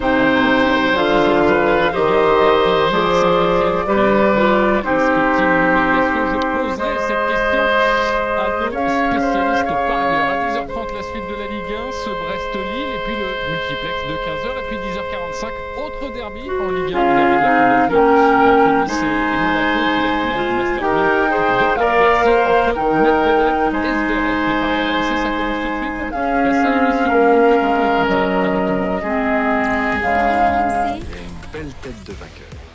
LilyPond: <<
  \new Staff \with { instrumentName = "flute" } { \time 4/4 \tempo 4 = 62 g''4 f''4 dis''4 d''4~ | d''4 c''2 dis''4~ | dis''4 f''2 dis''4~ | dis''1~ |
dis''4. f''4 g''4 gis''8~ | gis''4. g''4 f''4 g''8~ | g''8 gis''2~ gis''8 f''4~ | f''4 dis''2 f''4 | }
  \new Staff \with { instrumentName = "oboe" } { \time 4/4 c''4. b'8 c''2 | b'4 g'2 c''4~ | c''4 cis''8 c''8 cis''4 c''4~ | c''1~ |
c''4. gis'4 ais'4 c''8~ | c''4. ais'8 c''8 d''8 c''8 ais'8~ | ais'8 c''2~ c''8 gis'4 | ais'2 gis'2 | }
  \new Staff \with { instrumentName = "clarinet" } { \time 4/4 dis'4 f'4 g'4 gis'4 | g'8 f'8 dis'2 gis'4~ | gis'1~ | gis'1~ |
gis'4 fis'8 f'8 dis'8 cis'4 dis'8~ | dis'4 f'8 g'8 gis'8 ais'4 dis'8~ | dis'2. cis'4~ | cis'2 c'4 gis4 | }
  \new Staff \with { instrumentName = "bassoon" } { \time 4/4 c4 d4 dis4 f4 | g4 c'2 gis4~ | gis4 cis'4 cis4 gis4~ | gis1~ |
gis4. cis'8 c'8 ais4 gis8~ | gis4. dis'4 ais4 dis8~ | dis8 gis2~ gis8 cis'8 c'8 | ais8 gis8 fis4 gis4 cis4 | }
>>